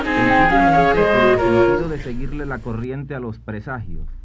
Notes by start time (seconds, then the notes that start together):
0.00 C4 D#4 G#4 G#5
0.28 G5
0.50 C#4 F5
0.72 G#4 C#5
0.95 G#3 C5 D#5
1.17 F#4
1.37 A#3 F4 A#4 C#5